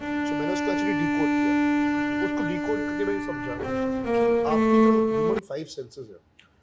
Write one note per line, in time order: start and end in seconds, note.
0.00 3.58 D4
3.63 4.04 C4
4.04 4.49 A#3
4.49 5.38 A3